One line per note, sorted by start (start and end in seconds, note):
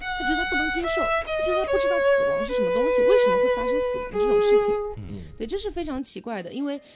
0.00 0.82 F#5
0.83 1.24 E5
1.26 1.67 D#5
1.67 2.48 C#5
2.48 4.11 B4
4.11 4.94 G#4